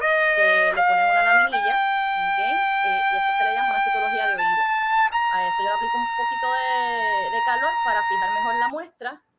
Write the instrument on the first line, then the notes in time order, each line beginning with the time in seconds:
trumpet
0.00 D#5
0.76 F5
1.51 G5
4.37 A5
5.11 A#5